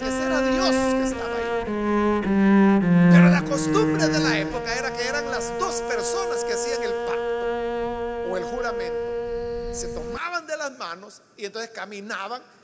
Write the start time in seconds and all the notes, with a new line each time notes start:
0.00 C4
1.12 A#3
1.66 G#3
2.25 G3
2.81 F3
3.38 D#3
4.51 A#3